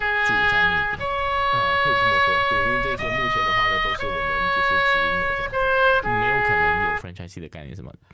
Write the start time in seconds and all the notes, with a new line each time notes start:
0.00 G#4
1.00 C#5
2.98 D#5
3.99 C#5
5.52 C5
6.03 G#4